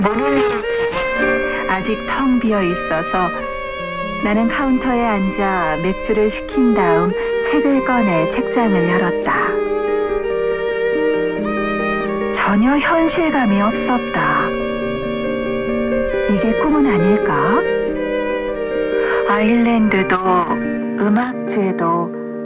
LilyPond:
\new Staff \with { instrumentName = "viola" } { \time 4/4 \tempo 4 = 97 gis'4 ais'8 c''8 cis''2 | dis''4. cis''4. c''4~ | c''2~ c''8 gis'4 ais'8~ | ais'8 c''4 ais'4. gis'4~ |
gis'8 ais'2 dis''4 cis''8~ | cis''1~ | cis''2 b'8 ais'8 gis'4 | ais'4 b'4 ais'2 | }